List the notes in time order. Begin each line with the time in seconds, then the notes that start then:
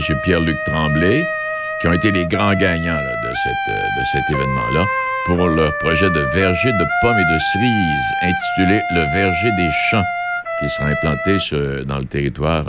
0.00 D#5
2.32 E5
3.33 G5
4.32 C5
5.36 D5
6.39 E5
6.88 F5
7.39 G5
8.41 F5
10.45 E5